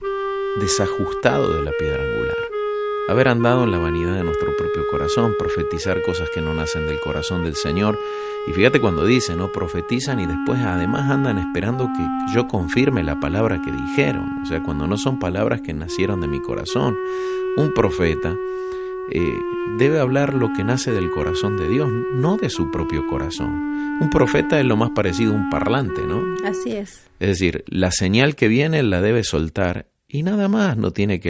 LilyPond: \new Staff \with { instrumentName = "clarinet" } { \time 4/4 \tempo 4 = 72 g'4. gis'8 ais'4 gis'4 | f'4 gis'2 ais'4~ | ais'4 gis'2. | cis'2 c'4 cis'4~ |
cis'2. f'4 | fis'2. f'4 | cis'4 fis'2 e'4 | d'2 cis'4 fis'4 | }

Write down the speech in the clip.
desajustado de la piedra angular, haber andado en la vanidad de nuestro propio corazón, profetizar cosas que no nacen del corazón del Señor. Y fíjate cuando dice, ¿no? Profetizan y después además andan esperando que yo confirme la palabra que dijeron. O sea, cuando no son palabras que nacieron de mi corazón. Un profeta eh, debe hablar lo que nace del corazón de Dios, no de su propio corazón. Un profeta es lo más parecido a un parlante, ¿no? Así es. Es decir, la señal que viene la debe soltar y nada más, no tiene que